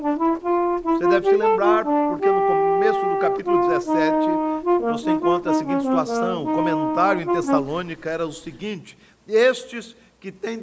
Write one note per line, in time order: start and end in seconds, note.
0.00 0.16 D4
0.16 0.37 E4
0.40 0.81 F4
0.81 1.00 E4
1.00 1.20 F4
1.22 1.39 G4
1.39 1.59 A4
1.59 1.79 F4
1.82 2.19 D4
2.19 3.39 G4
3.42 3.83 F4
3.83 4.62 D#4
4.62 4.80 F4
4.80 5.00 A#3
5.03 5.19 D#4
5.19 5.39 F4
5.43 5.63 D#4
5.63 5.83 C#4
5.83 6.03 C4
6.03 6.41 A#3
6.41 7.22 D#4
7.23 7.43 F4
7.43 7.64 C#4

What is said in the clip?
Você deve se lembrar, porque no começo do capítulo 17 você encontra a seguinte situação: o comentário em Tessalônica era o seguinte: estes que têm